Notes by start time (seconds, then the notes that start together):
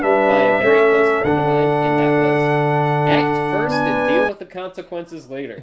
0.00 G3 D4 B4 E5
0.61 A3 C#4 A4
1.23 D3 D4 F#5
3.08 D4
3.67 B3 B4 G#5